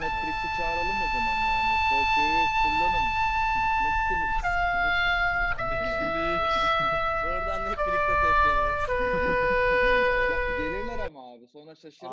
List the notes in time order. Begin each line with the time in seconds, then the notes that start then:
0.00 A5
4.43 F5
5.57 E5
7.77 D5
8.87 B4